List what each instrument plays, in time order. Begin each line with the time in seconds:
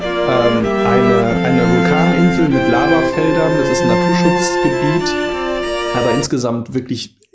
0.00 cello A#3, viola A#3, violin F4 D5
0.33 cello G#3
0.61 cello G3, violin G4 E5
1.24 cello F3, viola C4, violin A4 F5
2.49 cello C3, viola E4, violin C5 G5
3.12 cello C#3, viola F4, violin A5
3.78 cello F3
4.38 cello F4
4.70 cello E4
4.99 cello D4, violin D5
5.32 cello C4
5.61 cello A#3, violin A#5